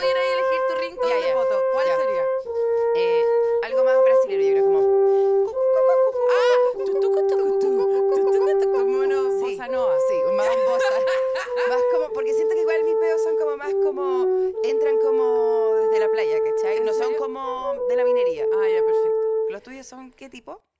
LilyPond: \new Staff \with { instrumentName = "horn" } { \time 4/4 \tempo 4 = 98 c''4. b'8 c''2 | ais'2 c''4 g'4~ | g'4 c''4 b'4 g'4~ | g'2.~ g'8. c''16~ |
c''2~ c''8. b'4 a'16~ | a'2~ a'16 g'8 fis'4 a'16~ | a'1~ | a'8 b'16 cis''16 b'4 a'2 | }